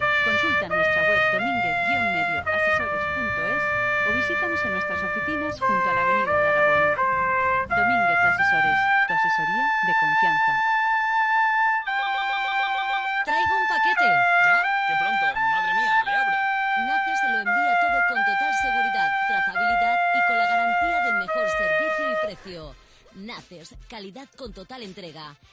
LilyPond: \new Staff \with { instrumentName = "trumpet" } { \time 4/4 \tempo 4 = 86 d''4 dis''4 f''4. dis''8 | d''1 | c''4 d''4 c''4 f''4 | g''4 a''2.~ |
a''4 g''2 a''4 | f''4 g''4 a''4 g''4~ | g''4 f''4 g''2 | f''2~ f''8 dis''4. | }